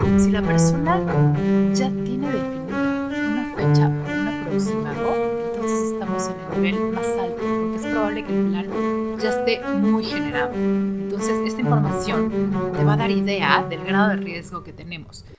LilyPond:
\new Staff \with { instrumentName = "double bass" } { \time 4/4 \tempo 4 = 134 g4 e4 f8 d8 g4~ | g4 c'4 cis'4 d'4 | d4 d'4 g8 a8 ais4~ | ais8 a4 fis4 g8 a8 ais8~ |
ais8 a4 d'4 g4 a8~ | a8 b4 cis'8 a8 d'8 b8 g8~ | g4 a4 d8 fis8 a8 g8 | fis8 d8 g4 fis4 g4 | }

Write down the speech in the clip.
Si la persona ya tiene definida una fecha o un aproximado, entonces estamos en el nivel más alto, porque es probable que el plan ya esté muy generado. Entonces, esta información te va a dar idea del grado de riesgo que tenemos.